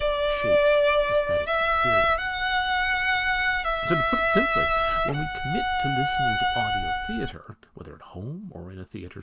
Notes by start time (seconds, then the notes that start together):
0.00 D5
1.46 E5
2.18 F#5
3.64 E5
5.13 F#5